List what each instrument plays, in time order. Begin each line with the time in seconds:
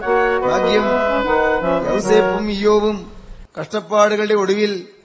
0.00 bassoon A#3, saxophone F#4, oboe C#5, clarinet F#5
0.41 bassoon B3, oboe B4, clarinet D#5
0.61 bassoon A#3
0.73 bassoon B3
0.80 bassoon G#3, saxophone B3, clarinet E5
1.06 saxophone C#4
1.23 bassoon D#3, saxophone D#4, clarinet F#5
1.60 bassoon F3, saxophone C#4, clarinet E5
1.81 saxophone B3, clarinet D#5
2.02 bassoon F#3, saxophone F#4, oboe A#4, clarinet C#5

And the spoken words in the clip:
ഭാഗ്യം യൗസേപ്പും ഇയോവും കഷ്ടപ്പാടുകളുടെ ഒടുവിൽ